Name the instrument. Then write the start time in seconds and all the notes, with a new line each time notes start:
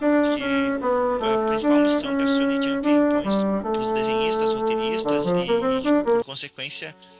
bassoon
0.00 D4
0.39 C#4
0.81 B3
1.19 A3
1.62 D4
2.03 C#4
2.82 D4
3.23 G3
3.62 A3
5.03 D3
5.23 F3
5.47 A#3
5.60 C4
5.84 D4
6.05 A#3